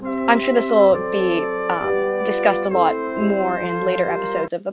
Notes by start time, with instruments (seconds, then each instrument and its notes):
0.00 trombone C4, tuba C4, horn G4, trumpet E5
0.91 tuba F#3, horn A4, trumpet D5
1.80 tuba G3, trombone B3, horn G4
2.24 horn F4
2.69 tuba A3, trombone C4, horn E4, trumpet C5
3.17 tuba G3
3.59 tuba F3, trombone F4, horn A4
4.04 tuba G3, horn A#4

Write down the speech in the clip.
I'm sure this will be um, discussed a lot more in later episodes of the